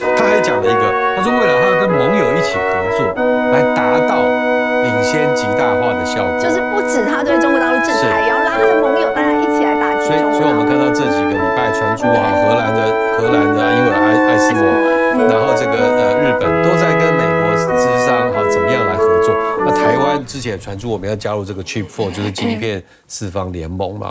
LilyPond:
<<
  \new Staff \with { instrumentName = "trumpet" } { \time 4/4 \tempo 4 = 95 b'4 cis''4 dis''4 e''4~ | e''4 fis''2.~ | fis''2.~ fis''8 gis''8~ | gis''8 a''4 g''8 fis''2~ |
fis''4. g''8 a''4 g''4~ | g''4 fis''8 g''8 a''4 gis''4 | fis''2 e''2 | dis''4 e''4 cis''4 d''4 | }
  \new Staff \with { instrumentName = "horn" } { \time 4/4 fis'2 b'2 | ais'4 b'2.~ | b'1~ | b'8 a'4 cis''4 a'4.~ |
a'2. d''4 | a'4. b'8 c''4 b'4 | cis''4 b'2.~ | b'2 a'2 | }
  \new Staff \with { instrumentName = "trombone" } { \time 4/4 dis'4 fis'2 gis'4 | fis'8 e'8 dis'2.~ | dis'2.~ dis'8 e'8~ | e'2~ e'8 d'4.~ |
d'2 e'4 d'4 | e'4 fis'2~ fis'8 e'8~ | e'8 dis'16 cis'16 dis'4 gis'2 | fis'4 e'2 d'4 | }
  \new Staff \with { instrumentName = "tuba" } { \time 4/4 b4 ais4 b4 cis'4~ | cis'4 b2.~ | b2.~ b8 e'8~ | e'8 cis'4 a4 d'4.~ |
d'2 cis'4 b4 | cis'4 d'4 dis'4 e'4 | a4 b4 e2 | b4 gis4 a4 fis4 | }
>>